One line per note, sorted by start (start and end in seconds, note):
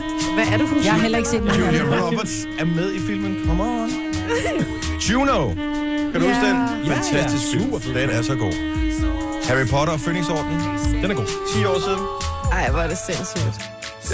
0.00 1.11 D#4
1.12 2.23 A#3
2.23 5.56 D#4
5.56 6.12 D4
6.13 6.69 C4
6.69 7.80 D4
7.80 10.01 D#4
10.01 11.11 D4
11.11 12.22 G4